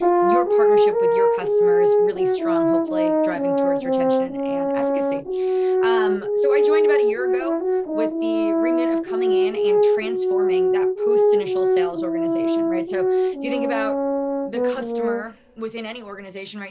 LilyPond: \new Staff \with { instrumentName = "horn" } { \time 4/4 \tempo 4 = 126 f'4 gis'4 ais'4 gis'4~ | gis'8 fis'8 e'4 dis'4 cis'4 | c'4 cis'2 fis'4~ | fis'4 gis'2 fis'8 e'8 |
fis'8 dis'8 e'2 fis'4 | gis'4 fis'2 gis'4 | fis'4 e'2 fis'4 | cis'2~ cis'8 b8 ais4 | }